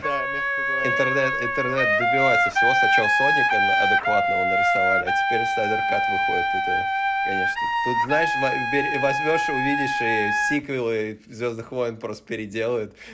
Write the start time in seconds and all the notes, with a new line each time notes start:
0.02 C#5
1.76 D#5
2.00 F5
2.54 G5
3.02 G#5
3.50 G5
4.04 F5
5.05 G5
7.55 A#5
8.08 G#5